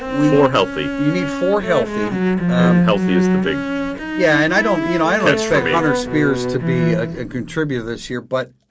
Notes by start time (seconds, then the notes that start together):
0.00 C4
0.54 C#4
1.62 A3
1.86 G#3
2.11 F#3
2.39 F3
2.93 F#3
3.43 C#4
3.98 D#4
4.50 E4
5.01 A3
5.54 B3
6.06 B2
6.61 E3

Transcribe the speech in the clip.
We, four healthy. You need four healthy. Um, and healthy is the big. Yeah, and I don't, you know, I don't expect Hunter Spears to be a, a, contributor this year, but